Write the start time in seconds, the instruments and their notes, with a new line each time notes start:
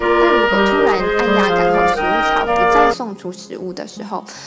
0.00 bassoon A#3, clarinet F4, oboe A#4, flute D5
0.47 bassoon G3, flute D#5
0.54 clarinet G4
0.76 bassoon D#3
0.98 bassoon G#3, clarinet G#4, oboe C5
1.25 bassoon G3
1.47 bassoon F3, flute F5
1.72 oboe D5
1.93 bassoon D#3, clarinet A#4, oboe D#5, flute G5
2.45 bassoon A#3, oboe D5, flute F5
2.69 clarinet G#4